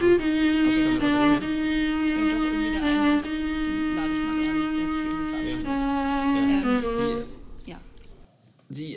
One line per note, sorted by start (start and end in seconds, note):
0.00 0.19 F4
0.19 0.99 D#4
0.99 1.40 D4
1.41 2.81 D#4
2.81 3.21 D4
3.24 5.64 D#4
5.64 6.63 C#4
6.63 6.83 B3
6.83 7.23 A#3